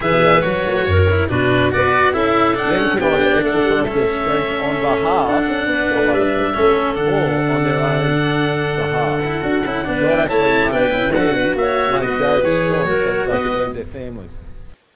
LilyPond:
<<
  \new Staff \with { instrumentName = "oboe" } { \time 4/4 \tempo 4 = 140 e''4 cis''2 b'4 | d''4 e''4 fis''4 g''4 | fis''4 e''2.~ | e''16 fis''2 e''4.~ e''16~ |
e''16 fis''2.~ fis''8.~ | fis''2.~ fis''8 g''8 | a''4 g''4 fis''4 e''4 | dis''4 cis''2 dis''4 | }
  \new Staff \with { instrumentName = "clarinet" } { \time 4/4 b'2 ais'4 fis'4 | b'4 a'2 g'4 | a'1~ | a'4~ a'16 b'2 a'8.~ |
a'1~ | a'2. b'4 | cis''4 b'4 a'8 b'8 cis''4 | b'2 ais'4 b'4 | }
  \new Staff \with { instrumentName = "cello" } { \time 4/4 gis'4 fis'4. e'8 d'4 | fis'4 e'4 d'8 cis'8 d'4~ | d'4 cis'2.~ | cis'16 d'2. cis'8.~ |
cis'16 d'2.~ d'8.~ | d'4. e'8 fis'8 e'8 d'4 | e'4 d'8 e'8 fis'2~ | fis'4 gis'4 fis'2 | }
  \new Staff \with { instrumentName = "tuba" } { \time 4/4 e4 fis4 fis,4 b,4 | b4 cis'4 d'4 b4 | a8 g8 a2.~ | a16 d'8 cis'8 b8 a8 g4 a8.~ |
a16 d2.~ d8.~ | d2 d'8 cis'8 b4 | a4 b8 cis'8 d'4 ais4 | b4 e4 fis4 b4 | }
>>